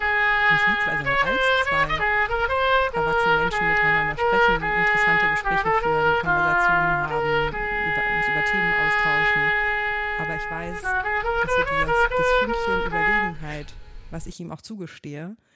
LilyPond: \new Staff \with { instrumentName = "oboe" } { \time 4/4 \tempo 4 = 144 gis'2~ gis'8 cis''8 c''4 | cis''8 dis''16 gis'8. ais'8 c''4 ais'4~ | ais'8 gis'4. ais'4 gis'4~ | gis'4 g'8 a'8 ais'4 f'4~ |
f'4 ais'4 gis'2~ | gis'1~ | gis'2 fis'8 gis'8 ais'8 b'8 | cis''8 ais'8 b'4 ais'4 gis'4 | }